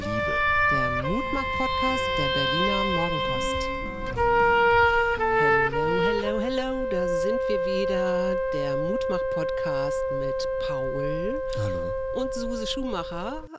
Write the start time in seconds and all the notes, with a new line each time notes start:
0.00 D5
1.03 C5
4.16 A#4
5.18 A4
5.71 A#4
6.23 C5